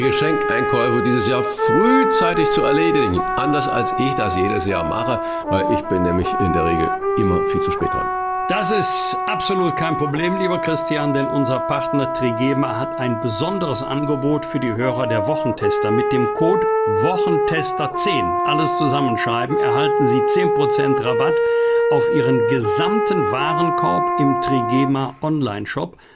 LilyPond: \new Staff \with { instrumentName = "trombone" } { \time 4/4 \tempo 4 = 77 gis'2 a'4 gis'4 | fis'2 e'4 d'8 e'8 | fis'4 g'4 fis'2~ | fis'4 e'2.~ |
e'2. dis'4 | gis'4 a'4 gis'8 fis'8 f'4~ | f'4 gis'2 ais'4~ | ais'4 gis'4 f'2 | }